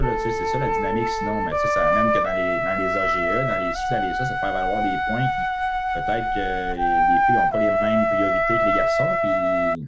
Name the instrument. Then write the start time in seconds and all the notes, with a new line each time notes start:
flute
0.01 A4
1.50 D5
2.24 E5
3.75 F#5
6.76 G5
7.51 E5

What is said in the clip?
là, tu sais, c'est ça la dynamique. Sinon, mais tu sais, ça amène que dans les, dans les AGE, dans les ci, dans les ça, ça fait valoir des points qui peut-être que les filles n'ont pas les mêmes priorités que les garçons, puis